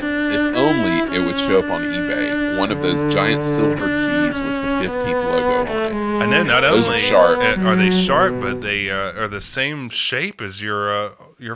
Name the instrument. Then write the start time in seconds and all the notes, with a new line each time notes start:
cello
0.00 D4
0.53 E4
1.07 C#4
1.60 D4
2.69 D3
3.79 D4
4.31 C#4
4.86 B3
5.68 A3
5.90 G#3
6.49 A#3
7.00 B3
7.54 F#3
8.07 B2